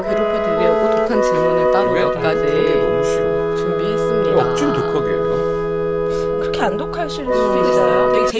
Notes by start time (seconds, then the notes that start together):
0.00 G#3 G#4 B4 E5
0.55 A3
1.09 B3 F#4 D#5
2.13 E3 G#4 E5
7.23 B3 F#4 D#5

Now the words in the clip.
괴롭혀 드리려고 독한 질문을 따로 왜- 몇 가지 너무 싫어. 왜 준비했습니다. 억지로 독하게 해요? 그렇게 안 독하실 수도 음, 있어요. 되게, 되게